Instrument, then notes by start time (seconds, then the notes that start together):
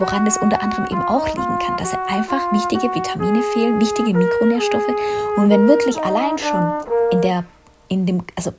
trombone
0.00 F#4
0.92 F4
1.15 D#4
1.36 F4
1.82 F#4
2.28 F4
2.74 F#4
3.19 G#4
4.14 A#4
4.58 G#4
5.49 A#4
5.94 D#4
6.40 D4
6.86 A#3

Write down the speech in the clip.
woran das unter anderem eben auch liegen kann, dass einfach wichtige Vitamine fehlen, wichtige Mikronährstoffe. Und wenn wirklich allein schon in der, in dem, also